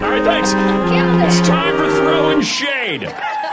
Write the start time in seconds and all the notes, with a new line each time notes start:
0.00 G#3 C4 D#4 G#4
0.41 G3
0.80 F3 F4
1.23 C#4
1.61 D#3 G4 A#4